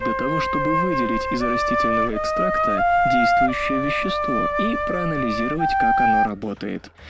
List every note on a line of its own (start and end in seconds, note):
0.00 1.39 C5
1.39 2.09 D5
2.12 2.77 D#5
2.77 3.47 F5
3.47 5.57 D5
5.58 6.28 G5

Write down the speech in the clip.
до того, чтобы выделить из растительного экстракта действующее вещество и проанализировать, как оно работает.